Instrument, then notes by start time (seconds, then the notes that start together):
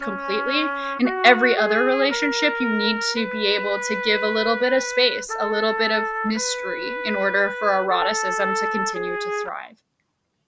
trumpet
0.00 C#4
1.04 F#4
1.56 G#4
2.10 A#4
3.15 B4
5.29 A4
6.34 B4
7.89 A4
8.94 G#4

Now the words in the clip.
completely. In every other relationship you need to be able to give a little bit of space a little bit of mystery in order for eroticism to continue to thrive.